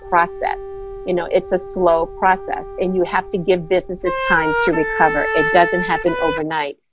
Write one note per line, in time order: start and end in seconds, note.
0.00 4.04 G4
4.04 4.36 C5
4.36 4.70 A#4
4.71 6.06 A4
6.06 6.40 B4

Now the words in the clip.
process. You know, it's a slow process, and you have to give businesses time to recover. It doesn't happen overnight.